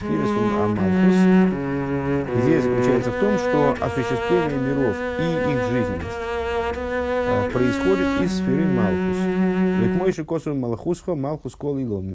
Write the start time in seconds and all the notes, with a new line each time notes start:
0.01 G#3
0.78 F#3
1.51 C#3
2.27 B2
3.01 B3
3.77 A#3
4.50 B3
6.01 A#3
6.74 B3
7.53 C#4
8.24 F#3